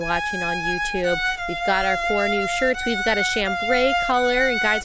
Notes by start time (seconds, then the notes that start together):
0.00 G#5
1.03 F#5
1.37 F5
2.74 F#5
3.45 F5
4.13 F#5